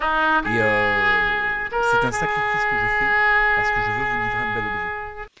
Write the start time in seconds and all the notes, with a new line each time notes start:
0.00 D#4
0.43 G#4
1.71 A#4
2.11 G#4